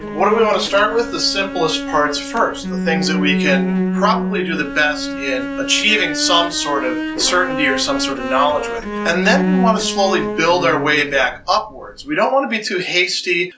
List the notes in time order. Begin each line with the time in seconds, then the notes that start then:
0.00 G#3
0.69 C#4
2.63 F#3
4.58 C#4
5.86 D4
6.51 D#4
7.23 C4
7.86 C#4
8.17 C4
8.50 A#3
8.83 G#3
9.12 F#3
9.81 G#3
10.47 C#3